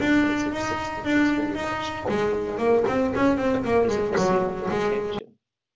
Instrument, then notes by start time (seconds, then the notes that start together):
double bass
0.00 D4
0.52 D#4
1.04 D4
1.54 D#4
2.08 G#3
2.58 A#3
2.87 C4
3.15 C#4
3.37 C4
3.64 A#3
3.88 G#3
4.17 F#3
4.70 G#3